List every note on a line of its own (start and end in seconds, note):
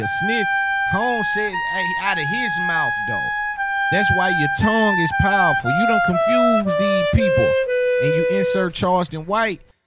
0.00 0.99 G5
0.99 1.50 G#5
1.51 2.03 A#5
2.03 3.57 G#5
3.57 4.59 G5
4.59 5.10 A5
5.10 5.62 G5
5.63 6.11 F5
6.11 6.63 E5
6.64 7.16 D5
7.17 7.66 C5
7.66 8.69 B4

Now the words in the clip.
a snitch. Home said hey, out of his mouth though. That's why your tongue is powerful. You don't confuse these people. And you insert Charleston White.